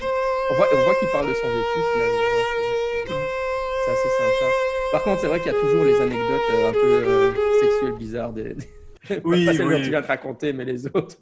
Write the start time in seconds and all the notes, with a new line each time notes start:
0.00 C5
1.22 A#4
3.06 C5
5.49 G#4
6.12 A#4
6.73 G#4
7.04 G4
7.35 G#4